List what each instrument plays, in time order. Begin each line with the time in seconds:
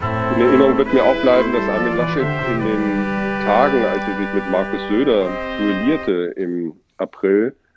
0.00 double bass A2, cello C4, oboe E4, trumpet A4
0.46 double bass A3
0.84 double bass G#3, cello E4, trumpet B4, oboe B4
1.28 double bass A3, trumpet C5
1.52 double bass G3, oboe A4
1.74 double bass F3, cello F4, trumpet D5
1.96 double bass E3, oboe B4
2.17 double bass D3, cello G4, oboe C5, trumpet E5
2.41 double bass C3
2.58 double bass G3, oboe B4, trumpet D5
5.19 double bass C4, oboe C5, trumpet D#5